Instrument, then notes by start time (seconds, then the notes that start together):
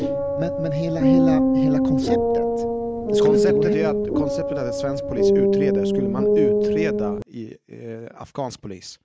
tuba
0.00 C#4
0.99 C4
2.06 A#3
3.05 G#3
4.12 C#4
5.16 G3
6.16 G#3